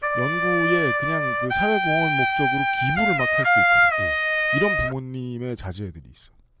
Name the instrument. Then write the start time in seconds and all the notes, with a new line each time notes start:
trumpet
0.02 D5
1.49 G5
2.96 F5
3.19 D#5
3.44 F5
3.91 D#5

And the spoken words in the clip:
연구에 그냥 그 사회공헌 목적으로 기부를 막 할 수 있거나 음. 이런 부모님의 자제들이 있어.